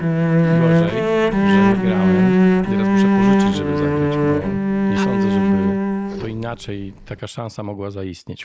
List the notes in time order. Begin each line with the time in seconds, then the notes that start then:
0.00 E3
0.89 A3
1.32 G3
1.75 F#3
2.65 G3
3.53 D3
4.42 G3